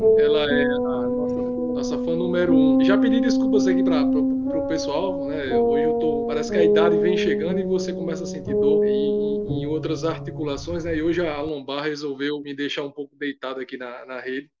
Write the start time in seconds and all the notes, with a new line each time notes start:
0.00 A3
0.49 B3
2.47 C4
4.45 C#4
5.50 A#3
6.48 G#3
7.45 F#3
8.46 G#3
9.49 C#3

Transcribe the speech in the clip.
ela é a nossa, nossa fã número um. Já pedi desculpas aqui para o pessoal, né? Hoje eu tô. Parece que a idade vem chegando e você começa a sentir dor em, em, em outras articulações, né? E hoje a lombar resolveu me deixar um pouco deitado aqui na, na rede.